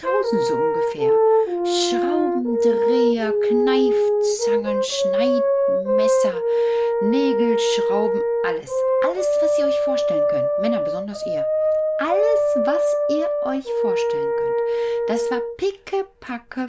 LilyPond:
\new Staff \with { instrumentName = "horn" } { \time 4/4 \tempo 4 = 123 c''8 ais'4. a'4 f'4~ | f'4 ais'4. gis'4.~ | gis'4 ais'8 c''8 cis''2 | c''4 ais'2.~ |
ais'4.~ ais'16 c''4 d''4~ d''16~ | d''2~ d''8. dis''4~ dis''16~ | dis''8. d''2.~ d''16 | ais'1 | }